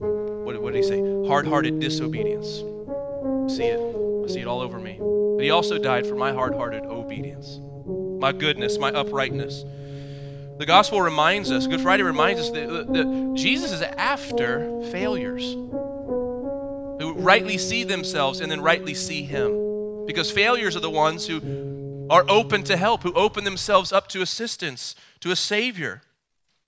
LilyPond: \new Staff \with { instrumentName = "tuba" } { \time 4/4 \tempo 4 = 84 gis4 g4 dis4 gis4 | cis'8 c'8 ais8 gis8 fis4 gis4~ | gis4 cis'4 cis4 fis4 | gis4 cis2 cis'4 |
c'4 ais4 c'4 cis'4 | ais4 b4 cis'8 b8 cis'4 | fis2. gis4~ | gis2 cis2 | }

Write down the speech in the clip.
what, what did he say? Hard hearted disobedience. See it. I see it all over me. But he also died for my hard hearted obedience, my goodness, my uprightness. The gospel reminds us, Good Friday reminds us that, that Jesus is after failures who rightly see themselves and then rightly see him. Because failures are the ones who are open to help, who open themselves up to assistance, to a Savior.